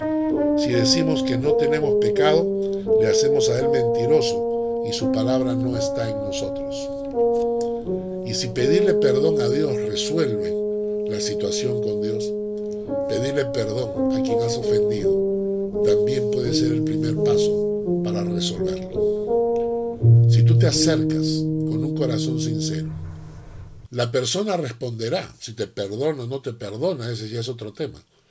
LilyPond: \new Staff \with { instrumentName = "tuba" } { \time 4/4 \tempo 4 = 84 dis'8 d'8 c'4 ais8 gis8 g4 | a4 ais2 c'4 | cis'2 ais4 fis4 | gis1~ |
gis2 cis'4. c'8 | ais8 gis8 g4 gis4 dis4 | gis4 f4 fis8 gis8 ais4 | ais,4 dis2. | }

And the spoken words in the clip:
Si decimos que no tenemos pecado, le hacemos a Él mentiroso y su palabra no está en nosotros. Y si pedirle perdón a Dios resuelve la situación con Dios, pedirle perdón a quien has ofendido también puede ser el primer paso para resolverlo. Si tú te acercas con un corazón sincero, la persona responderá si te perdona o no te perdona, ese ya es otro tema,